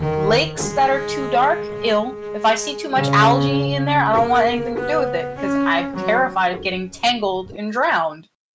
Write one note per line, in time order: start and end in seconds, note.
0.00 0.59 D#3
0.61 2.97 G#3
2.97 4.16 C#3
4.17 4.77 A#3
4.77 5.36 B3
5.36 5.94 C#4
5.94 6.53 F#3